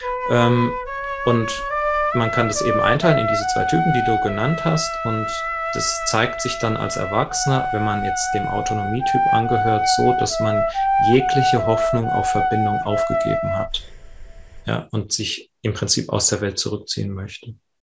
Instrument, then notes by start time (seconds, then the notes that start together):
flute
0.01 B4
0.86 C#5
1.70 D5
2.11 E5
2.54 D5
3.01 E5
3.41 F#5
4.26 E5
7.27 F#5
8.99 G5
9.41 F#5
10.29 E5
10.72 G5
11.17 F#5
11.57 E5
12.00 F#5
12.85 E5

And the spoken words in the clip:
Ähm, und man kann das eben einteilen in diese zwei Typen, die du genannt hast. Und das zeigt sich dann als Erwachsener, wenn man jetzt dem Autonomietyp angehört, so, dass man jegliche Hoffnung auf Verbindung aufgegeben hat. Ja, und sich im Prinzip aus der Welt zurückziehen möchte